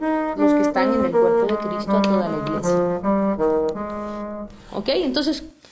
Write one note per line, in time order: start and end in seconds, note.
0.00 0.36 D#4
0.36 0.74 D4
0.74 1.11 C4
1.11 1.47 A#3
1.47 1.84 G#3
1.86 2.24 G3
2.24 2.61 G#3
2.62 2.99 F3
3.02 3.36 G3
3.36 3.73 D#3
3.73 4.48 G#3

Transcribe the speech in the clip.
los que están en el cuerpo de Cristo, a toda la iglesia. ¿Ok? Entonces,